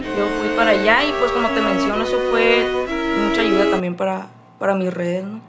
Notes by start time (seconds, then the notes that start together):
0.00 A3 D#4 C5 F#5
0.97 A#3 G4 C#5 E5
1.46 C#4
1.91 B3 F#4 B4 D#5
2.85 C#4 E4 A#4 E5
3.36 G#4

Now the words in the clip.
Yo fui para allá y pues como te menciono, eso fue mucha ayuda también para, para mis redes, ¿no?